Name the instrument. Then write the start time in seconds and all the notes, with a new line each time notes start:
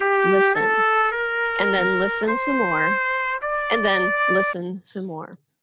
trumpet
0.00 G4
0.55 A4
1.11 A#4
2.26 C5
3.41 D5